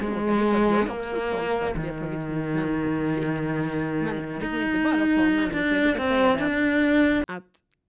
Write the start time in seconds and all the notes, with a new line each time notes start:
0.00 G#3
0.86 A#3
1.76 D#3
4.40 D#4
5.52 D4
5.97 C4
6.38 D4